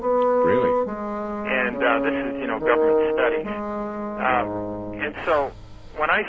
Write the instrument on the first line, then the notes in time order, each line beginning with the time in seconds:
bassoon
0.00 B3
0.85 G#3
1.71 C#3
2.59 D#3
3.43 G#3
4.26 G#2